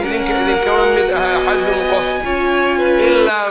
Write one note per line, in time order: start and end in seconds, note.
0.00 1.11 A#3
0.00 0.58 C#4
0.00 1.09 A#4
0.00 1.13 F#5
0.60 2.23 F#4
1.11 2.20 B3
1.11 2.22 D#5
1.11 3.30 G#5
2.23 3.30 C#4
2.23 3.30 F4
2.23 2.78 C#5
2.78 3.30 B4